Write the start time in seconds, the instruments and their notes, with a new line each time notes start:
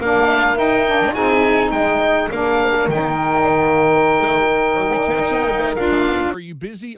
0.00 double bass A#3, saxophone D4, horn A#4, oboe F5
0.56 saxophone D#4, double bass D#4, oboe G5
0.85 saxophone D4
1.13 double bass C4, saxophone D#4, horn G#4, oboe G#5
1.71 double bass G#3, horn D#5, oboe G5
2.30 double bass A#3, saxophone D4, horn A#4, oboe F5
2.88 double bass D#3, saxophone D#4, oboe G5
5.19 double bass D#4
5.75 double bass D4, saxophone F4, oboe F5